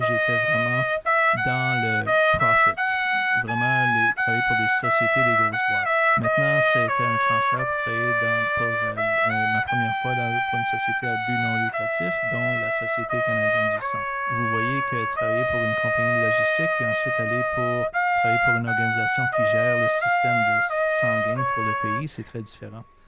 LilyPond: \new Staff \with { instrumentName = "trumpet" } { \time 4/4 \tempo 4 = 87 dis''4. e''8 fis''4 dis''8 e''8 | fis''4 gis''4 fis''4 e''4 | fis''8 e''8 dis''4 cis''4 d''4~ | d''4 e''8 fis''8 g''2 |
fis''4 e''2 dis''4 | cis''2 dis''2~ | dis''2 f''4 fis''4 | dis''4 f''4 dis''4 cis''4 | }